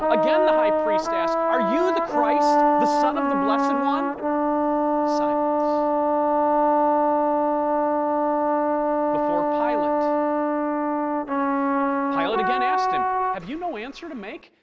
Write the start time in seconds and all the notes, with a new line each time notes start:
0.00 D#4
1.04 E4
2.10 D4
3.12 C#4
4.18 D4
11.27 C#4
12.33 F#4